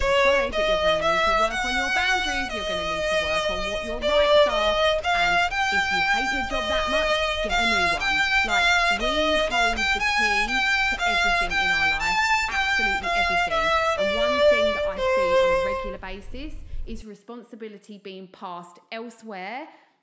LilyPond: \new Staff \with { instrumentName = "violin" } { \time 4/4 \tempo 4 = 120 cis''4 dis''4 e''4 fis''4~ | fis''4 dis''2. | d''4 dis''4 f''4 g''4~ | g''4 dis''2 f''4 |
g''4 f''4 dis''4 f''8 g''8 | gis''4 g''4 f''4 g''4 | a''4 g''4 f''4 e''4 | d''2 c''2 | }